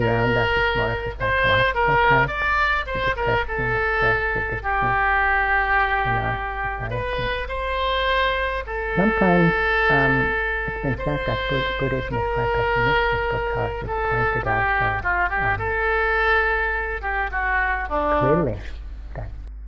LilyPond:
\new Staff \with { instrumentName = "oboe" } { \time 4/4 \tempo 4 = 104 ais'2 c''4 ais'4 | d''4 c''8 ais'8 a'2 | g'1 | b'4 c''2 a'4~ |
a'2. c''4~ | c''4 ais'2. | a'4 g'4 f'8 g'8 a'4~ | a'4. g'8 fis'4 d'4 | }